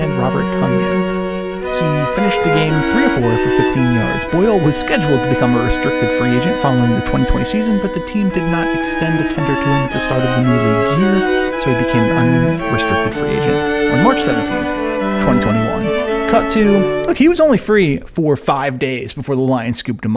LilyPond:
<<
  \new Staff \with { instrumentName = "violin" } { \time 4/4 \tempo 4 = 112 cis''2. dis''4 | f''4 fis''4 a''4 gis''4 | fis''1~ | fis''2.~ fis''8 gis''8~ |
gis''4. a''4 gis''8 fis''8 e''8~ | e''8 fis''4 gis''2 g''8~ | g''8 fis''2.~ fis''8 | e''4. d''8 e''4 d''4 | }
  \new Staff \with { instrumentName = "violin" } { \time 4/4 ais'2. b'4~ | b'4 ais'4 b'2~ | b'1~ | b'1~ |
b'4. cis''4 dis''4 cis''8~ | cis''4 b'2~ b'8 cis''8~ | cis''8 a'2~ a'8 b'4~ | b'4 a'2. | }
  \new Staff \with { instrumentName = "viola" } { \time 4/4 fis'1 | gis'4 e'4 fis'4 e'4 | dis'1~ | dis'2.~ dis'8 e'8~ |
e'2~ e'8 dis'4 gis'8~ | gis'8 fis'4 e'2~ e'8~ | e'8 d'2.~ d'8~ | d'4. cis'16 b16 cis'4 fis'4 | }
  \new Staff \with { instrumentName = "cello" } { \time 4/4 fis2. b4 | ais8 gis8 cis'4 dis'4 e'4 | b1~ | b2.~ b8 e'8~ |
e'8 dis'4 cis'4 c'4 cis'8~ | cis'8 dis'4 e'4 e4 a8~ | a8 d4 d'4 cis'8 b8 a8 | g4 a2 d4 | }
>>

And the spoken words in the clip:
end Robert Tonyan. He finished the game 3 of 4 for 15 yards. Boyle was scheduled to become a restricted free agent following the 2020 season, but the team did not extend a tender to him at the start of the new league year, so he became an unrestricted free agent on March 17th, 2021. Cut to, look, he was only free for five days before the Lions scooped him